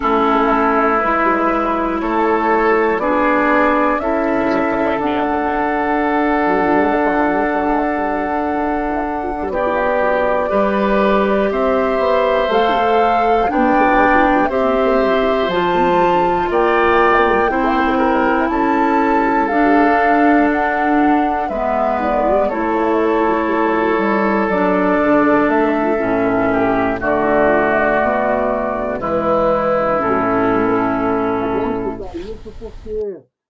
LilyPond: <<
  \new Staff \with { instrumentName = "flute" } { \time 4/4 \tempo 4 = 60 a'4 b'4 cis''4 d''4 | e''4 fis''2.~ | fis''4. d''2 e''8~ | e''8 f''4 g''4 e''4 a''8~ |
a''8 g''2 a''4 f''8~ | f''8 fis''4 e''8 d''8 cis''4.~ | cis''8 d''4 e''4. d''4~ | d''4 b'4 a'2 | }
  \new Staff \with { instrumentName = "oboe" } { \time 4/4 e'2 a'4 gis'4 | a'1~ | a'4. g'4 b'4 c''8~ | c''4. d''4 c''4.~ |
c''8 d''4 c''8 ais'8 a'4.~ | a'4. b'4 a'4.~ | a'2~ a'8 g'8 fis'4~ | fis'4 e'2. | }
  \new Staff \with { instrumentName = "clarinet" } { \time 4/4 cis'4 e'2 d'4 | e'4 d'2.~ | d'2~ d'8 g'4.~ | g'8 a'4 d'4 g'4 f'8~ |
f'4. e'2 d'8~ | d'4. b4 e'4.~ | e'8 d'4. cis'4 a4~ | a4 gis4 cis'2 | }
  \new Staff \with { instrumentName = "bassoon" } { \time 4/4 a4 gis4 a4 b4 | cis'4 d'2.~ | d'4. b4 g4 c'8 | b8 a4 b4 c'4 f8~ |
f8 ais4 c'4 cis'4 d'8~ | d'4. gis4 a4. | g8 fis8 d8 a8 a,4 d4 | b,4 e4 a,2 | }
>>